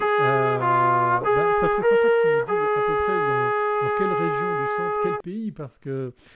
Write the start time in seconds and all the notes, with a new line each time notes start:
0.00 G#4
0.60 F4
1.24 G#4
1.82 A#4
2.47 G#4